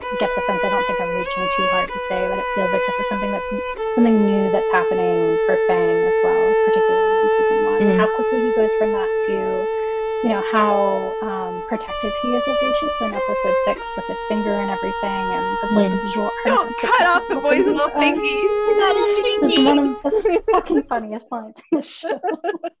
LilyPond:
\new Staff \with { instrumentName = "violin" } { \time 4/4 \tempo 4 = 96 b'2 cis''4 b'4~ | b'2 a'2~ | a'1~ | a'1~ |
a'2. d''4~ | d''4 c''4 ais'2~ | ais'1~ | ais'4 gis'2. | }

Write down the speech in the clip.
get the sense i don't think i'm reaching too hard to say that it feels like this is something that's something new that's happening for fang as well particularly in season one and Mm. how quickly he goes from that to you know how um, protective he is of lucius in episode six with his finger and everything and the boys Mm. visual art Don't cut off the boys' little Uh, fingies. Not his one of the fucking funniest lines in the show.